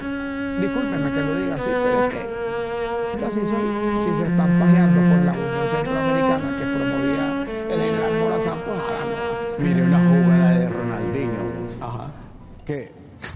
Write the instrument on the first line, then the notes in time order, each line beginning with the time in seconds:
cello
0.00 C#4
1.57 B3
2.12 A#3
3.18 G#3
4.26 F3
5.34 A#3
5.85 C4
6.38 C#4
7.46 A3
8.51 A#3
9.62 F3
10.69 A#2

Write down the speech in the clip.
discúlpeme que lo diga así, pero es que yo así soy. Si se están pajeando con la Unión Centroamericana que promovía el general Morazán, pues háganlo. Mire, una jugada de Ronaldinho, vos, Ajá. que